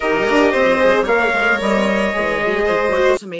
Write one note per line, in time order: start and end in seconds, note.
0.00 0.29 D#4
0.00 0.79 G4
0.00 0.51 A#4
0.00 1.03 D#5
0.30 0.54 D4
0.51 1.06 C4
0.51 1.03 C5
0.79 1.06 G#4
1.03 1.33 A#3
1.03 2.12 A#4
1.03 2.62 C#5
1.03 1.60 F5
1.33 1.59 G#3
1.60 2.13 G3
1.60 3.17 D#5
2.12 3.17 G#3
2.12 2.92 G#4
2.65 3.17 C5
2.93 3.17 F#4